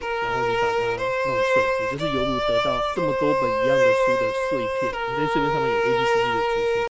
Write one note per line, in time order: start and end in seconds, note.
0.00 0.97 A#4
0.97 1.95 C5
1.99 2.96 D5
2.96 4.92 C5
4.92 6.88 A#4